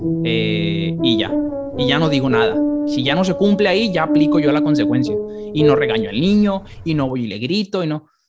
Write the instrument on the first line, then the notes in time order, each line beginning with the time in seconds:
tuba
0.00 E3
0.98 E4
1.28 D4
1.48 C#4
1.76 B3
2.01 C#4
2.29 A3
2.51 D4
3.05 C#4
4.06 D4
5.05 G#3
5.58 A3